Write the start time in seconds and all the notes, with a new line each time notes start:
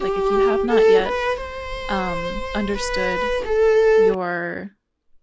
0.00 G4
0.68 A4
1.04 B4
1.37 C5
2.74 B4
3.44 A4